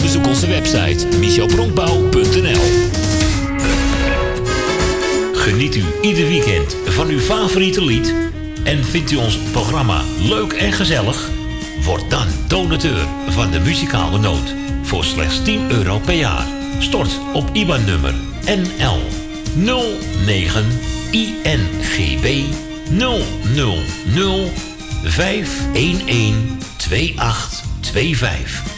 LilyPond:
\new Staff \with { instrumentName = "viola" } { \time 4/4 \tempo 4 = 72 cis'8 dis'8 f'4 fis'4 f'8 dis'8 | cis'4 fis'2 gis'4 | fis'4. e'8 dis'2~ | dis'2. cis'4~ |
cis'2 c'4 cis'4~ | cis'2 dis'2~ | dis'1~ | dis'2~ dis'8 cis'8 c'4 | }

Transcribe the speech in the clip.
bezoek onze website michelbronkbouw.nl Geniet u ieder weekend van uw favoriete lied? En vindt u ons programma leuk en gezellig? Word dan donateur van de muzikale noot voor slechts 10 euro per jaar. Stort op IBAN-nummer NL 09 INGB 000 511 2825.